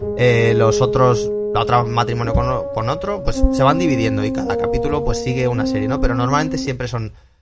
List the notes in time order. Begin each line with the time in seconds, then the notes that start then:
0.00 G#3
2.24 C#4
3.33 C4
4.43 A#3
5.54 C4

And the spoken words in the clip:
Eh, los otros, la otra matrimonio con, con otro, pues se van dividiendo y cada capítulo pues sigue una serie, ¿no? Pero normalmente siempre son